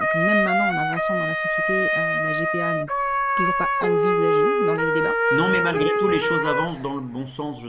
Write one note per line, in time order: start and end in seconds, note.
0.00 0.47 D#5
0.47 0.71 F5
0.71 0.94 F#5
0.96 2.86 D#5
2.88 3.82 C#5
3.82 4.77 G#4
4.77 5.72 A#4
5.74 6.21 G#4
6.21 6.43 A#4
6.43 6.67 B4